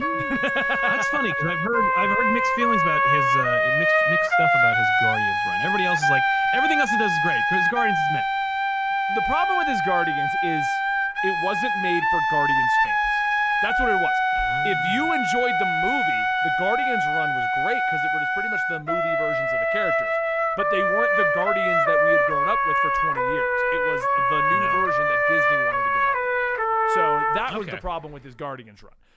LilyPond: \new Staff \with { instrumentName = "trumpet" } { \time 4/4 \tempo 4 = 70 cis''2 c''4 cis''4 | dis''4 f''8 fis''8 gis''4 g''4 | gis''4 g''2.~ | g''4 gis''4 a''4 gis''4 |
fis''1~ | fis''2 e''2 | d''4 e''8 d''8 cis''4 b'4 | cis''4 d''4 cis''8 b'8 a'4 | }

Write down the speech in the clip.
That's funny because I've heard I've heard mixed feelings about his uh, mixed mixed stuff about his Guardians run. Everybody else is like everything else he does is great because Guardians is meh. the problem with his Guardians is it wasn't made for Guardians fans. That's what it was. If you enjoyed the movie, the Guardians run was great because it was pretty much the movie versions of the characters. But they weren't the Guardians that we had grown up with for 20 years. It was the new No. version that Disney wanted to get out there. So that was the problem with his Guardians run.